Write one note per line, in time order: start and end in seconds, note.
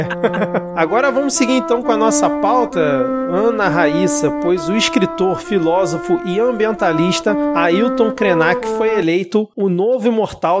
0.00 0.86 F3
0.86 1.31 F4
1.34 1.80 E4
1.81 2.70 D4
2.70 3.61 C4
3.62 4.53 D4
4.53 5.43 E4
5.43 6.77 F4
6.77 7.23 E4
7.25 7.69 D4
7.69 8.14 C4
8.17 8.60 B3
8.60 9.02 A3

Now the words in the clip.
É. Agora vamos seguir então com a nossa pauta, Ana Raíssa, pois o escritor, filósofo e ambientalista Ailton Krenak foi eleito o novo imortal